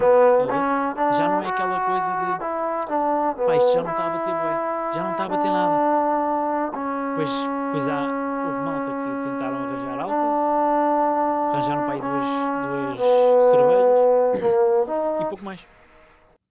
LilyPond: \new Staff \with { instrumentName = "trombone" } { \time 4/4 \tempo 4 = 125 b4 cis'4 d'4 fis'4~ | fis'4 e'4 d'4 b4 | e'2. d'4~ | d'2 cis'2~ |
cis'1~ | cis'4 d'2.~ | d'4 cis'2 b4~ | b2 ais4 dis'4 | }